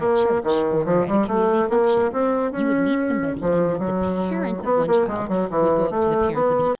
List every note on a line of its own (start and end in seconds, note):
0.00 0.42 A#3
0.43 0.85 D#3
0.85 1.06 F3
1.07 1.27 G3
1.27 1.69 A3
1.69 2.11 A#3
2.12 2.51 C4
2.51 3.36 C#4
3.41 3.78 F3
3.78 4.63 F#3
4.64 4.85 B3
4.87 5.07 A#3
5.07 5.28 G#3
5.28 5.49 F#3
5.49 5.90 E3
5.90 6.32 A3
6.33 6.75 B3